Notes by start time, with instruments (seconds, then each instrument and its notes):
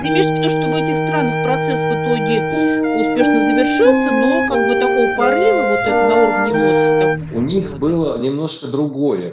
0.00 tuba D#3, trombone D#4, horn A#4, trumpet G5
2.52 tuba D#4
2.83 trumpet F5
3.18 tuba D4, trumpet G5
3.83 tuba C4, horn C5, trumpet G#5
4.48 tuba A#3, horn G4, trumpet G5
5.15 tuba G#3, horn C5, trumpet F5
5.84 tuba A#3, trombone D4, horn A#4
6.49 tuba D#3, trombone A#3, trumpet G5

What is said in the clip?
Ты имеешь в виду, что в этих странах процесс в итоге успешно завершился, но как бы такого порыва вот это на уровне эмоций. Такого у них было немножко другое.